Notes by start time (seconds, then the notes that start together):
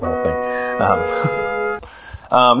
0.00 B3 F#4 B4 D#5
0.87 A#3 G#4 F5
1.34 G#3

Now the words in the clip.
the whole thing. Um,